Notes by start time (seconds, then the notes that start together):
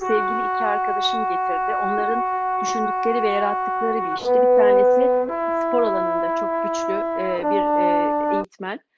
0.00 F#4
4.22 B3
5.28 E4
7.39 D4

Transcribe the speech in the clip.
sevgili iki arkadaşım getirdi. Onların düşündükleri ve yarattıkları bir işti. Bir tanesi spor alanında çok güçlü e, bir e, eğitmen.